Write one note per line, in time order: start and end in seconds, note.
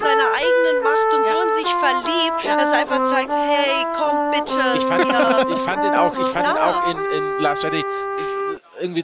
0.00 0.37 A4
0.41 0.82 B4
0.82 1.63 A4
1.63 2.03 F4
2.03 2.44 E4
2.46 2.87 D4
2.87 3.27 C4
3.27 3.66 D4
3.66 4.05 E4
4.05 4.46 D4
4.49 5.71 C4
5.74 6.13 D4
6.13 6.34 C4
6.36 6.53 D4
6.53 6.73 D#4
6.73 6.93 F4
6.96 8.57 G4